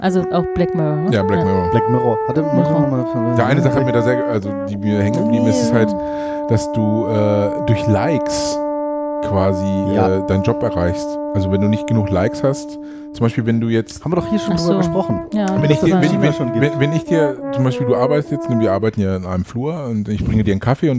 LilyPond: \new Staff \with { instrumentName = "horn" } { \time 4/4 \tempo 4 = 102 fis'2 a'2 | d'4 e'4 d'4. cis'8 | d'1~ | d'1~ |
d'1~ | d'1 | e'2 dis'4 e'4~ | e'4 d'8 cis'8 b4 e'4 | }